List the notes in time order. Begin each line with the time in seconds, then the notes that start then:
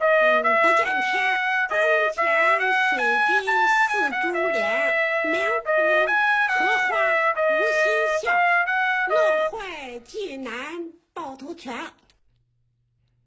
0.00 D#5
0.43 E5
0.85 F#5
1.69 D#5
2.16 E5
2.59 F#5
2.98 G#5
3.46 A5
3.88 G#5
4.11 F#5
4.33 E5
5.65 D#5
6.07 G#5
6.48 F#5
6.91 E5
7.35 D#5
8.25 F5
8.66 F#5
9.09 D#5